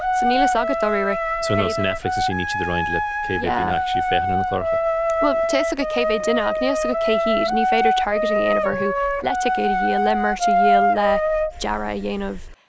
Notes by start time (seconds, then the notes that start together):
0.00 F#5
0.55 E5
2.02 F#5
2.28 G#5
3.45 F#5
4.58 E5
5.77 D#5
6.92 E5
7.47 F#5
8.09 D#5
8.63 C#5
9.22 F#5
10.38 F5
10.94 D#5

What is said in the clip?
So nílas agad doí So nos Netflix a sin ní de roiint le céh actually féchan an chlácha. Well, te a go céh duine ag níos a go céhíd, ní féidir targeting aanamhar le ticéad dhéal le marta dhéal le deara a dhéanamh